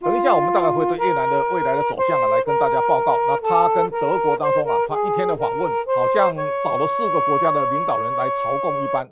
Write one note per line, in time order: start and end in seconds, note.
0.01 0.97 F4
0.97 1.95 A#4
1.96 2.45 C5
2.45 3.40 A#4
3.40 3.89 A4
3.90 4.39 A#4
4.41 4.63 C5
4.63 4.88 A#4
4.88 5.36 G#4
5.37 5.85 A#4
5.85 6.34 C5
6.34 9.03 C#5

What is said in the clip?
等一下我们大概会对越南的未来的走向啊来跟大家报告。那他跟德国当中啊，他一天的访问好像找了四个国家的领导人来朝贡一般。